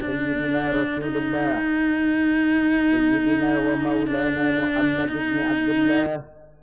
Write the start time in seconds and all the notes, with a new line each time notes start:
0.00 D4
1.01 D#4
4.06 D4
5.08 D#4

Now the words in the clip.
sayyidina rasulillah سيدنا ومولانا محمد بن عبد الله